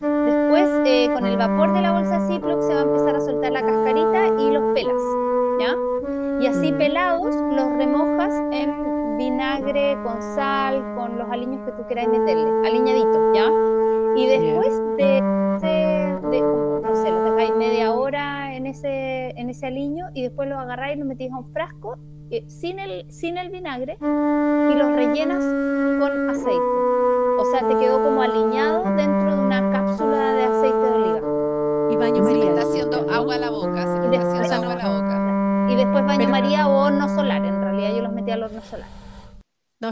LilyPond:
\new Staff \with { instrumentName = "bassoon" } { \time 4/4 \tempo 4 = 50 d'4 g4 d4 a4 | b4 cis'4 d'2 | gis2 a2~ | a8 g8 fis8 d8 a4 d4~ |
d1 | d'4 cis'4 b4 a4 | g4 a4 d2 | f4 g2. | }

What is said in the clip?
Después, eh, con el vapor de la bolsa de Ziploc, se va a empezar a soltar la cascarita y los pelas, ¿ya? Y así Mm. pelados, los remojas en vinagre con sal, con los aliños que tú queráis meterle, aliñaditos, ¿ya? Y después de ese- de como, no sé, los dejáis media hora en ese, en ese aliño y después los agarráis y los metís a un frasco eh, sin, el, sin el vinagre y los rellenas con aceite. O sea, te quedó como aliñado dentro de una cápsula de aceite de oliva. Y baño Se me María. está dijiste, haciendo ¿no? agua a la boca, se me Y está después- haciendo o sea, agua a la boca. Y después baño Pero- María o horno solar. En realidad yo los metí al horno solar. No,